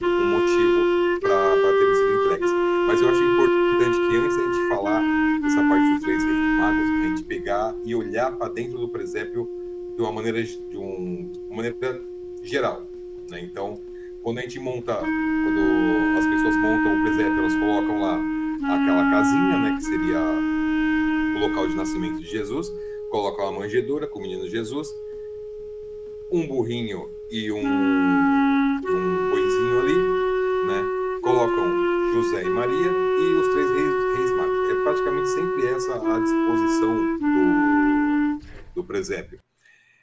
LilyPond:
\new Staff \with { instrumentName = "clarinet" } { \time 4/4 \tempo 4 = 50 f'4 g'4 f'2 | dis'8 d'8 dis'4 f'2~ | f'1~ | f'8 dis'2. cis'8~ |
cis'8 dis'2 gis'4.~ | gis'2. cis'4 | fis'2 f'4 fis'4~ | fis'2 e'4 d'4 | }